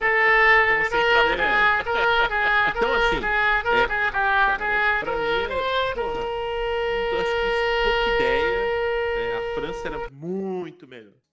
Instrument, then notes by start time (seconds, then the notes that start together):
oboe
0.00 A4
0.90 A#4
1.38 G#4
1.85 A#4
2.29 G#4
2.75 A#4
3.21 G#4
3.64 A#4
3.88 G#4
4.13 G4
4.59 G#4
5.05 A#4
5.49 C5
5.96 A#4